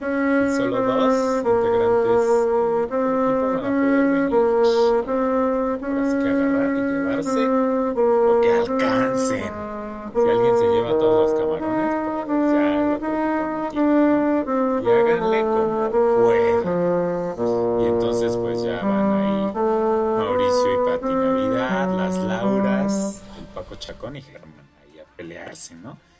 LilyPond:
\new Staff \with { instrumentName = "bassoon" } { \time 4/4 \tempo 4 = 83 cis'4 c'4 ais2 | c'4 cis'4 ais4 c'4 | cis'2 c'4 ais4 | c'4 gis4 ais4 dis4 |
dis'4 d'4 dis'4 d'4 | c'8 ais8 a4 ais4 f4 | ais,2 g4 a4 | b4 c'4 fis4 g4 | }